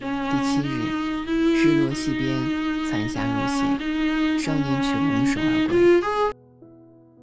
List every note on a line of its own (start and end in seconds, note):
0.01 0.63 C#4
0.63 1.26 D#4
1.26 1.89 E4
1.90 3.14 D#4
3.14 3.78 C#4
3.79 4.42 D#4
4.43 5.36 C#4
5.36 5.67 D#4
5.70 6.02 F4
6.02 6.32 G#4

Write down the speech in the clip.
第七日，日落西边，残霞如血，少年取龙首而归。